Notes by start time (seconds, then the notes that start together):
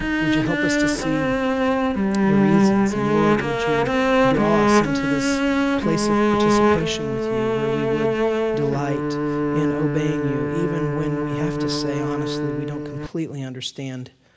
0.00 D#4
0.47 D4
1.00 C4
1.95 G3
2.90 G#3
3.40 A#3
3.86 C4
4.37 G#3
4.84 C#4
5.82 G#3
6.79 A3
8.75 D3